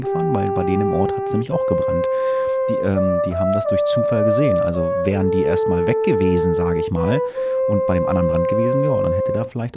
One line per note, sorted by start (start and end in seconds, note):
0.02 1.48 G4
1.49 2.93 C5
2.93 3.30 D5
3.31 3.66 E5
3.66 4.73 D5
4.73 5.10 C#5
5.11 6.93 A4
6.93 7.30 B4
7.33 9.53 C5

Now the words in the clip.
gefahren, weil bei denen im Ort hat's nämlich auch gebrannt. Die, ähm, die haben das durch Zufall gesehen. Also wären die erstmal weg gewesen, sage ich mal, und bei dem anderen Brand gewesen, ja, dann hätte da vielleicht